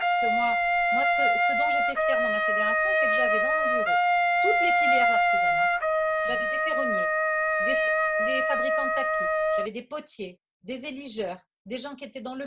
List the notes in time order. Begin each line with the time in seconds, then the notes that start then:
0.00 F5
1.95 D#5
3.85 F5
5.80 D#5